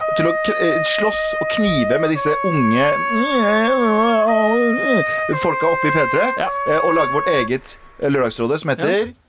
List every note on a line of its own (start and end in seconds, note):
0.00 2.14 D#5
2.14 4.27 C#5
4.27 5.32 D#5
5.32 6.39 C5
6.44 7.51 C#5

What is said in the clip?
til å eh, slåss og knive med disse unge folka oppe i P3 Ja. eh, og lage vårt eget Lørdagsrådet lørdagsråde som heter